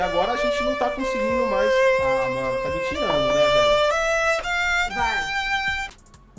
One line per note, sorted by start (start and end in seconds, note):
0.01 0.98 D5
0.98 2.95 C5
2.95 3.91 D5
3.91 4.40 E5
4.43 4.90 F5
4.90 5.88 G5